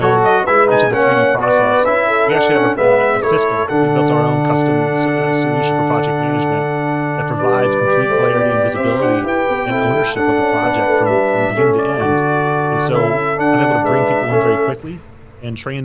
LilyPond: <<
  \new Staff \with { instrumentName = "trumpet" } { \time 4/4 \tempo 4 = 130 cis''8 dis''8 e''8 gis''8 fis''4 d''4 | e''4 fis''4 e''4 cis''4 | fis''1~ | fis''1 |
d''2. e''8 fis''8 | g''2 fis''2 | e''4. d''2~ d''8 | e''4 fis''4 e''2 | }
  \new Staff \with { instrumentName = "horn" } { \time 4/4 a'4 b'4 cis''4 b'4~ | b'8 a'4. b'4 a'4~ | a'1~ | a'1 |
b'4. c''8 d''4 c''4 | b'4 a'2 b'4~ | b'4 a'2.~ | a'2 b'4 a'4 | }
  \new Staff \with { instrumentName = "trombone" } { \time 4/4 fis'4 e'8 dis'8 cis'4 fis'4 | e'4 d'8 cis'8 b4 e'4 | d'1~ | d'1~ |
d'4 g'2.~ | g'4 e'4 d'2~ | d'4 cis'4 fis'2 | e'4 d'2 cis'4 | }
  \new Staff \with { instrumentName = "tuba" } { \time 4/4 fis4 gis4 ais4 b4 | cis'4 d'4 gis4 a4 | d1~ | d1 |
g4. a8 b4 c'8 d'8 | e'8 b8 c'8 a8 d'8 cis'8 b8 a8 | g4 a4 d2 | cis'4 d'4 gis4 a4 | }
>>